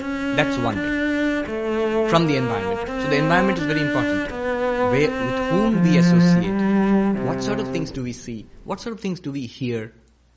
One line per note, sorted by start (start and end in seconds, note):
0.00 0.71 C#4
0.73 1.44 D4
1.46 2.16 A3
2.16 2.86 A#3
2.86 3.57 C4
3.57 4.29 D4
4.29 5.00 B3
5.00 5.72 C4
5.72 6.44 F3
6.44 7.14 G3
7.14 7.86 C3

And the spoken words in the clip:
That's one way. From the environment. So the environment is very important. Where, with whom we associate. What sort of things do we see? What sort of things do we hear?